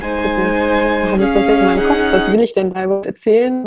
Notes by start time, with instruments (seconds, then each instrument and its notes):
0.00 cello G#3, viola D#4, violin C5 G#5
1.17 cello C#4, viola C#4, violin G#4 F5
1.76 viola D#4, violin F#5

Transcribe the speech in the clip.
zu gucken, warum ist das in meinem Kopf, was will ich denn da überhaupt erzählen?